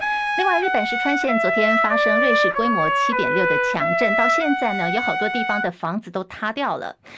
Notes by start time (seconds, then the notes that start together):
0.00 G#5
0.62 F#5
1.27 E5
1.89 D5
2.54 C#5
3.11 B4
3.79 E5
4.40 F#5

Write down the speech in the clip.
另外，日本石川县昨天发生芮氏规模七点六的强震，到现在呢，有好多地方的房子都塌掉了，